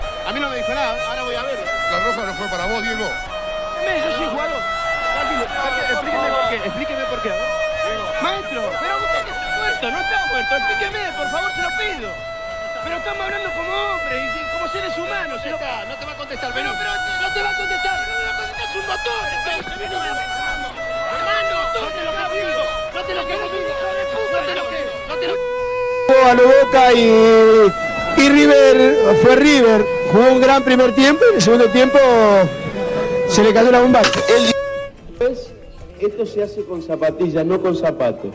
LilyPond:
\new Staff \with { instrumentName = "violin" } { \time 4/4 \tempo 4 = 55 dis''4. e''8 fis''4 dis''4 | e''4 fis''8 e''8 dis''2 | e''8 fis''8 g''4 fis''4 e''4~ | e''2. fis''4~ |
fis''4 gis''4 fis''4 e''4 | dis''4 cis''2 b'4~ | b'4 e''4 a'4 b'4 | cis''2 b'4 cis''4 | }